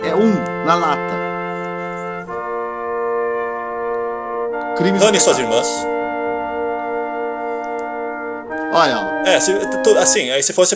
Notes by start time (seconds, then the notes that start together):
0.00 F3 A4 C5 F5
2.25 A#3 F4 A#4 D5
4.50 D4 F5
8.48 D#4 G5
9.06 D4
9.60 C4 C5 G#5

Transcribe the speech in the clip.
É um, na lata. Crimes e e suas irmãs. Olha, ó. É, se, tu- assim, aí se fosse.